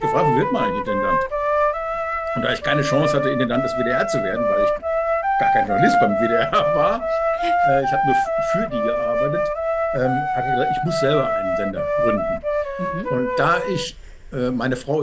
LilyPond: \new Staff \with { instrumentName = "flute" } { \time 4/4 \tempo 4 = 138 a'4 b'4 c''4 d''4 | e''2 d''2 | e''2 d''4 e''4 | g''4 f''4 e''4 d''4 |
e''4 f''4 g''4 e''4 | d''2 e''4 fis''4~ | fis''4 e''2 d''4 | e''8 d''8 cis''4 b'2 | }